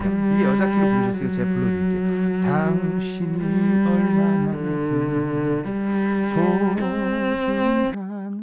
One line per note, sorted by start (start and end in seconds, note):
0.00 1.13 G3
1.13 3.39 F#3
3.40 4.53 G3
4.53 5.64 D3
5.64 6.77 G3
6.80 7.93 C4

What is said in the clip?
그러니까 이게 여자 키로 부르셨으니까 제가 불러드릴게요. 당신이 얼마나 내게 소중한